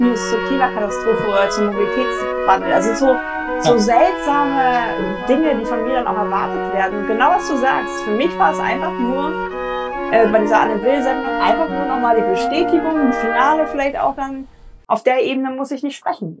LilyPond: <<
  \new Staff \with { instrumentName = "flute" } { \time 4/4 \tempo 4 = 139 cis''2 dis''4 e''4 | cis''4 dis''4 e''4 fis''4~ | fis''4 gis''2.~ | gis''4 dis''4 cis''4 fis''4 |
gis''2. ais''4~ | ais''2 gis''2 | ais''4 fis''4 f''4 fis''4 | f''4.~ f''16 dis''2~ dis''16 | }
  \new Staff \with { instrumentName = "oboe" } { \time 4/4 ais'2 b'2 | cis''4. b'8 ais'8 gis'8 fis'4 | b'1~ | b'2 ais'2 |
cis''1~ | cis''4 ais'4 dis''4 cis''8 b'8 | ais'1~ | ais'4. gis'8 g'2 | }
  \new Staff \with { instrumentName = "clarinet" } { \time 4/4 fis'2. gis'4 | fis'2 e'4 dis'4~ | dis'4 e'2. | b8 cis'8 dis'8 e'8 fis'2~ |
fis'4 f'2 fis'4~ | fis'2. f'4~ | f'4 dis'4 d'4 dis'4~ | dis'8 c'8 d'4 ais2 | }
  \new Staff \with { instrumentName = "bassoon" } { \time 4/4 fis2 b8 ais8 gis4 | ais4 b4 cis'4 dis'4 | b4 e'4 e4. fis8 | gis8 ais8 b4 fis2 |
cis'4 cis2 fis4~ | fis2 b4 cis'4 | d'4 dis'4 ais8 gis8 fis8 gis8 | ais4 ais,4 dis2 | }
>>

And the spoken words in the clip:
News zur Klimakatastrophe oder zum Mobilitätswandel? Also so, so ja. seltsame Dinge, die von mir dann auch erwartet werden. Genau was du sagst. Für mich war es einfach nur, äh, bei dieser Anne Will-Sendung einfach nur nochmal die Bestätigung, die Finale vielleicht auch dann auf der Ebene muss ich nicht sprechen.